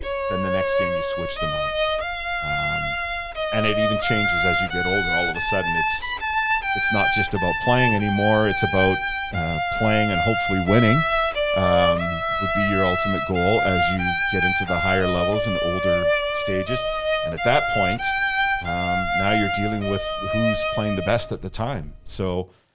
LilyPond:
\new Staff \with { instrumentName = "violin" } { \time 4/4 \tempo 4 = 90 cis''2 dis''4 f''4~ | f''4 dis''4 f''4 fis''4 | a''4 b''16 a''8. g''4 a''4 | g''2 f''2 |
e''4 d''4 e''2 | f''4 g''4 f''8 dis''8 d''4~ | d''4 dis''4 f''4 g''4 | f''4.~ f''16 dis''2~ dis''16 | }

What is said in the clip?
than the next game you switch them out. Um, and it even changes as you get older. All of a sudden, it's it's not just about playing anymore. It's about uh, playing and hopefully winning um, would be your ultimate goal as you get into the higher levels and older stages. And at that point, um, now you're dealing with who's playing the best at the time. So